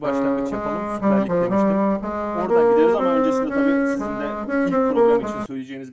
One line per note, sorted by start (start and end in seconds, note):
0.03 0.50 C#3
0.50 1.00 G#3
1.01 1.25 G3
1.28 1.49 F3
1.49 1.98 G3
2.02 2.47 G#3
2.47 2.97 A#3
2.97 3.47 C4
3.48 3.98 C#4
3.98 4.46 G#3
4.46 4.70 C#4
4.70 4.94 C4
4.94 5.19 A#3
5.22 5.46 G#3